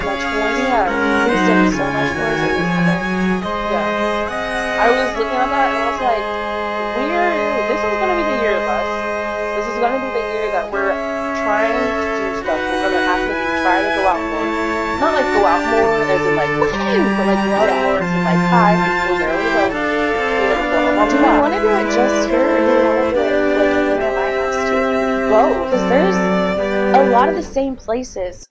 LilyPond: <<
  \new Staff \with { instrumentName = "violin" } { \time 4/4 \tempo 4 = 70 f''4 fis''4 gis''2 | dis''4 fis''4 e''4 dis''4~ | dis''1~ | dis''8 e''2 fis''4 gis''8~ |
gis''8 a''2. ais''8~ | ais''4 a''4. g''8 f''4~ | f''4 e''8 d''8 c''4 d''4 | e''2 d''2 | }
  \new Staff \with { instrumentName = "trumpet" } { \time 4/4 cis''4 ais'8 c''8 cis''2 | c''4 dis''4 cis''4 c''4~ | c''1~ | c''8 cis''2 b'4.~ |
b'8 cis''4 d''2~ d''8~ | d''8 e''8 c''2 d''4~ | d''8 c''8 b'4 a'4 g'4~ | g'2 a'4 g'4 | }
  \new Staff \with { instrumentName = "cello" } { \time 4/4 gis'4 cis'8 dis'8 f'8 fis'8 gis'4~ | gis'1~ | gis'1~ | gis'4. a'4 fis'4 e'8~ |
e'4. fis'8 g'8 a'4 g'8~ | g'4 f'4. g'8 a'4 | d'4 e'2 d'4 | c'2. b4 | }
  \new Staff \with { instrumentName = "cello" } { \time 4/4 cis'4 gis8 fis8 cis8 dis8 f8 fis8 | gis4 c'4 cis'4 gis4~ | gis1~ | gis8 cis'2 dis'4 e'8~ |
e'8 a4 d'4 d4 g8~ | g8 c'8 f4 f'8 e'8 d'8 c'8 | b8 a8 gis4 a4 b4 | c'2 fis4 g4 | }
>>